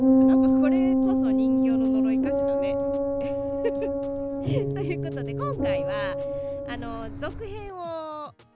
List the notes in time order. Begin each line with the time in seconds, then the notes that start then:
0.00 C4
2.23 C#4
4.46 C#3
5.59 C#4